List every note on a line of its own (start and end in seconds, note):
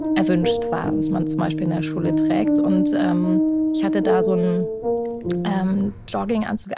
0.00 0.40 D#4
0.42 0.82 A#3
0.83 2.03 D#3
2.03 2.44 D#4
2.44 3.22 D4
3.22 4.03 D#4
4.03 4.82 A3
4.82 5.23 A#3
5.24 5.64 F3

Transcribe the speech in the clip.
erwünscht war, was man zum Beispiel in der Schule trägt. Und ähm, ich hatte da so einen ähm, Jogginganzug